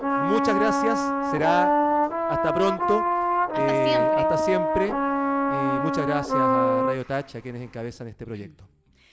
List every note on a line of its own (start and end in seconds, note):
0.00 1.40 C#4
1.40 2.10 D4
2.10 2.79 E4
2.79 3.49 F4
3.49 4.89 D#4
4.91 6.27 C#4
6.27 6.97 C4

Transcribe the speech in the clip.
muchas gracias, será hasta pronto. eh, Hasta siempre. Hasta siempre. Y muchas gracias a Radio Touch, a quienes encabezan este proyecto.